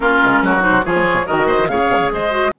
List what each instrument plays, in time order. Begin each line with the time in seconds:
0.00 bassoon A#3, clarinet C#4, oboe F4, flute A#4
0.22 bassoon G#3
0.42 bassoon F#3, oboe F#4
0.59 clarinet D#4, flute C5
0.85 bassoon F3, clarinet F4, oboe G#4, flute C#5
1.26 bassoon D#3, clarinet F#4, oboe A#4, flute D#5
1.46 oboe C5
1.67 bassoon C#3, clarinet G#4, oboe C#5, flute F5
2.11 bassoon G#3, oboe C5, flute D#5
2.30 clarinet F#4